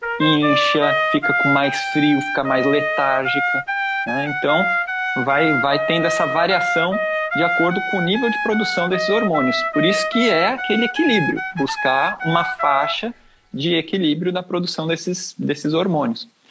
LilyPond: \new Staff \with { instrumentName = "trumpet" } { \time 4/4 \tempo 4 = 148 ais'8 c''8 d''4 dis''4 f''4 | g''2 dis''2 | f''4 g''4 gis''8 fis''8 f''4 | fis''4 f''4 dis''2 |
f''4 dis''4 f''4 fis''4 | gis''4 fis''4 dis''4 e''4 | dis''4 e''4 fis''4 gis''4 | fis''8 gis''16 a''16 gis''4 fis''4 e''4 | }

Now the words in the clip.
incha, fica com mais frio, fica mais letárgica. Né? Então, vai, vai tendo essa variação de acordo com o nível de produção desses hormônios. Por isso que é aquele equilíbrio, buscar uma faixa de equilíbrio na produção desses, desses hormônios.